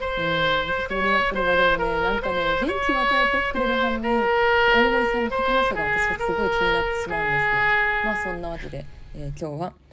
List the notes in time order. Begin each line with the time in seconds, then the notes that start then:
0.00 C5
0.89 C#5
1.34 C5
1.78 A#4
2.22 C5
2.67 C#5
3.54 C5
4.02 A#4
5.30 C5
5.74 G#4
6.19 A#4
7.09 G#4